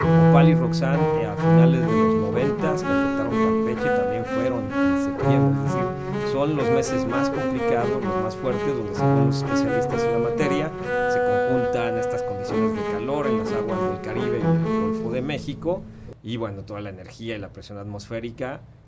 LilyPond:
\new Staff \with { instrumentName = "double bass" } { \time 4/4 \tempo 4 = 127 e2 dis4 e4 | a4 gis8 fis8 cis'4 a4 | b4 c'4 cis'4 cis4 | fis4 gis4 ais8 c'8 cis'8 c'8 |
ais8 gis8 fis4 gis4 cis4 | cis'8 b8 ais4 fis4 b4~ | b2~ b8 a8 gis4 | a8 gis8 fis4 gis8 e8 a4 | }